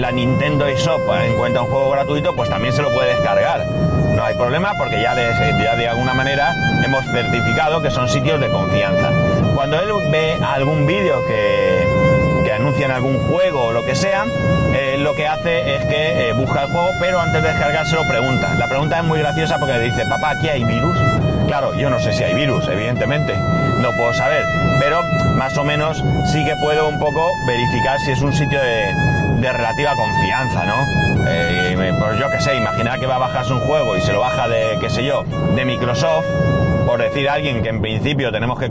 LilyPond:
\new Staff \with { instrumentName = "violin" } { \time 4/4 \tempo 4 = 51 c''2 d''4 dis''4 | f''4 g''4 f''8 dis''8 d''4 | dis''4 c''2 cis''4~ | cis''4 dis''4 f''2 |
fis''4. e''8 dis''4. e''8~ | e''2 fis''4 a''4 | gis''4 a''4 gis''8 fis''8 e''4 | dis''2 cis''2 | }